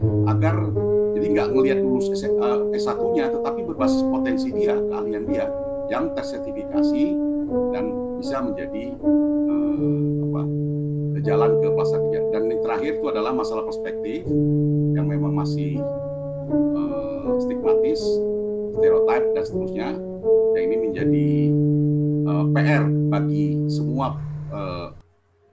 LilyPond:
\new Staff \with { instrumentName = "tuba" } { \time 4/4 \tempo 4 = 80 gis,4 gis4 g4 gis4 | ais4 c'4 gis4 cis'4~ | cis'4 d'4 b4 cis'4 | d'4 d2 a4~ |
a2. d4~ | d4 cis'4 d'8 cis'8 b8 a8 | gis4 a4 fis4 a4 | d1 | }